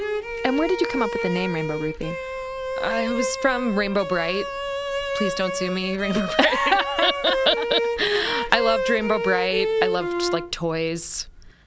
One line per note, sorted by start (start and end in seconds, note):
0.00 0.21 G#4
0.21 1.96 A#4
2.01 3.97 C5
3.97 5.97 C#5
5.99 6.49 D#5
6.53 7.25 C#5
7.25 7.48 C5
7.48 7.98 A#4
7.99 8.24 G#4
8.24 8.49 A#4
8.50 9.00 C5
9.00 9.50 A#4
9.51 10.00 A4
10.00 10.50 F4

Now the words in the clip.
and where did you come up with the name Rainbow Ruthie? I was from Rainbow Brite. Please don't sue me, Rainbow Brite. I loved Rainbow Brite. I loved like toys.